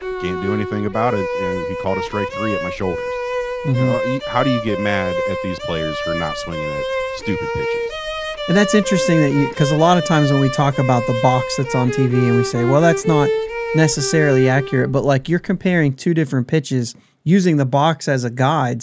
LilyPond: \new Staff \with { instrumentName = "violin" } { \time 4/4 \tempo 4 = 129 fis'2 b'2 | ais'8 b'8 cis''4 b'2 | c''4 d''4 c''2 | d''2 c''4. ais'8~ |
ais'4 dis''4 d''4 c''4 | ais'8 c''8 d''2 c''4~ | c''4 ais'8 gis'8 g'4 f'8 g'8 | a'4 ais'4 g'2 | }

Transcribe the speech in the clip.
can't do anything about it. You know, he called a strike three at my shoulders. Mm-hmm. know, how do you get mad at these players for not swinging at stupid pitches? And that's interesting that you, because a lot of times when we talk about the box that's on TV and we say, well, that's not necessarily accurate, but like you're comparing two different pitches using the box as a guide,